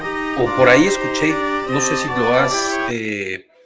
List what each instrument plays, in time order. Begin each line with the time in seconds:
0.00 cello D#4, trombone G4, viola D#5, clarinet A#5
0.44 cello D4, trombone F4, viola D5
0.81 cello D#4, trombone G4, viola C5
1.26 cello D4, viola D5
1.64 cello C4, viola D#5
1.71 clarinet A5
2.07 cello B3, trombone F#4, viola D5
2.48 cello E4, trombone G4, clarinet G5
2.71 viola C#5